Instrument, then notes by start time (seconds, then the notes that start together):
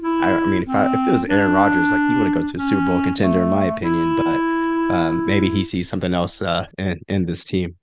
clarinet
0.00 E4
0.64 C4
1.26 D4
2.55 C#4
3.19 A3
3.80 E4